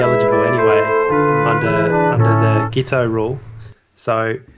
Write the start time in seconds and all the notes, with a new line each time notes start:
0.00 G#3 E4 B4 E5
0.31 D5
0.56 A3 A4 C5
1.08 D3 F4 B4
1.61 E3 E4 G#4
1.89 D4
2.14 A2 C#4 E4 A4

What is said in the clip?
eligible anyway mm. under under the Giteau rule. So